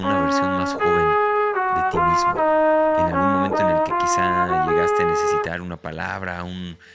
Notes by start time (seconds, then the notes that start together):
0.03 C#4
0.79 G#4
1.54 F#4
1.96 F4
2.36 D#4
3.11 C#4
3.52 D#4
3.90 F4
4.48 F#4
4.67 G#4